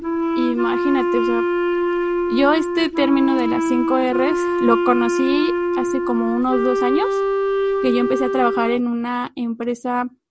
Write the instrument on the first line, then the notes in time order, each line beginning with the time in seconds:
clarinet
0.00 E4
0.55 F4
2.91 E4
4.09 F4
6.48 G4